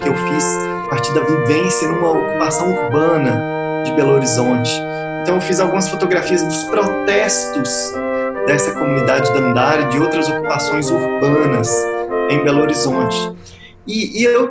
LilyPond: <<
  \new Staff \with { instrumentName = "trumpet" } { \time 4/4 \tempo 4 = 144 c''2 d''2~ | d''4 dis''4 f''4 g''4~ | g''1~ | g''1~ |
g''2. e''4 | d''4 e''4 f''4 d''4 | g''4 f''4 dis''2 | d''4 dis''4 d''4 c''4 | }
  \new Staff \with { instrumentName = "horn" } { \time 4/4 a'2 ais'2~ | ais'1~ | ais'1~ | ais'1 |
c''4 d''2 c''4 | b'4 c''2 ais'4~ | ais'4. gis'8 g'4 f'4~ | f'1 | }
  \new Staff \with { instrumentName = "trombone" } { \time 4/4 f'1~ | f'4 dis'4. d'8 dis'4~ | dis'1~ | dis'1 |
g'1~ | g'2 f'2 | dis'4 d'4 dis'4 c'4 | ais4 c'4 ais4 a4 | }
  \new Staff \with { instrumentName = "tuba" } { \time 4/4 f2 ais2~ | ais8 gis8 g8 dis8 ais4 dis4~ | dis1~ | dis2. dis'4~ |
dis'8 d'8 b2 c'4 | g4 c'8 ais8 a4 ais4 | dis4 ais4 c'4 a4 | ais4 a4 ais4 f4 | }
>>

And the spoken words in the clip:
que eu fiz a partir da vivência numa ocupação urbana de Belo Horizonte. Então eu fiz algumas fotografias dos protestos dessa comunidade Dandara e de outras ocupações urbanas em Belo Horizonte. E, e, eu